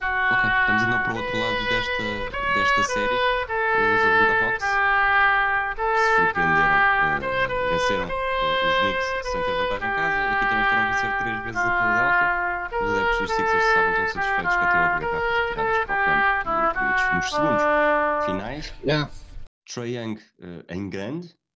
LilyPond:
\new Staff \with { instrumentName = "oboe" } { \time 4/4 \tempo 4 = 104 fis'2 b'2 | cis''4 b'4 a'2 | g'2 a'4 g'4~ | g'8 c''8 b'4 c''2 |
b'4 g'2. | f'2 ais'4 a'4~ | a'8 g'8 f'4 ais'4 a'8 g'8~ | g'8 e'8 fis'4 d'2 | }